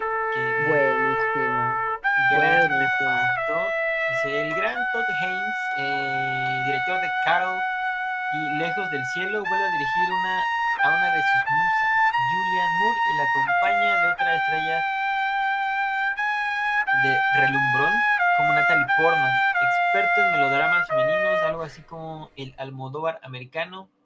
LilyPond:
\new Staff \with { instrumentName = "trumpet" } { \time 4/4 \tempo 4 = 89 a'2. g''4 | fis''4 e''2 fis''4~ | fis''1~ | fis''2 a''4 ais''4 |
g''4 a''4 ais''2 | f''4 g''2. | gis''4 g''4 gis''4 f''4 | g''4 f''2 dis''4 | }